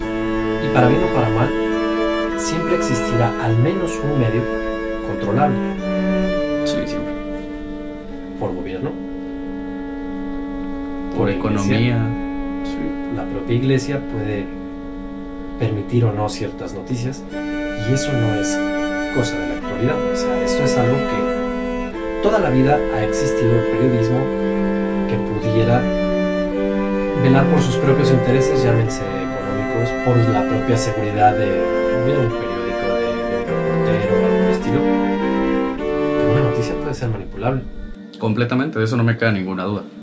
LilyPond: <<
  \new Staff \with { instrumentName = "violin" } { \time 4/4 \tempo 4 = 52 cis''4. d''8 e''4 cis''4~ | cis''4 d''4 e''2~ | e''1~ | e''2. fis''4~ |
fis''4 e''2 c''4~ | c''2 d''4 b'4 | c''4 e''2 c''4 | d''4 c''4 ais'4 a'4 | }
  \new Staff \with { instrumentName = "violin" } { \time 4/4 a'2 b'4 a'4~ | a'1~ | a'1~ | a'1~ |
a'4 b'2 a'4~ | a'2. g'4~ | g'2. f'4~ | f'4 g'8 a'8 d'8 e'8 fis'4 | }
  \new Staff \with { instrumentName = "viola" } { \time 4/4 e'1~ | e'4 d'2 cis'4~ | cis'1~ | cis'2. d'4~ |
d'4 b2 e'4~ | e'2 d'2 | g4 c'2. | ais4. a8 ais8 c'8 d'4 | }
  \new Staff \with { instrumentName = "cello" } { \time 4/4 a,4 a4 gis4 a4~ | a8 g8 fis8 d8 a2~ | a1~ | a2. d'4~ |
d'4 gis2 a4~ | a4 g4 fis4 g8 f8 | e8 d8 c4 c'4 a4 | ais4 e8 fis8 g4 d4 | }
>>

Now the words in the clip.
Y para bien o para mal, siempre existirá al menos un medio controlable Sí, siempre. por gobierno, Por, Por economía. Sí. la propia iglesia puede permitir o no ciertas noticias y eso no es cosa de la actualidad. O sea, esto es algo que toda la vida ha existido el periodismo que pudiera velar por sus propios intereses, llámense económicos, por la propia seguridad de, de un periódico, de, de un reportero o algo por el estilo. Pero una noticia puede ser manipulable. Completamente, de eso no me queda ninguna duda.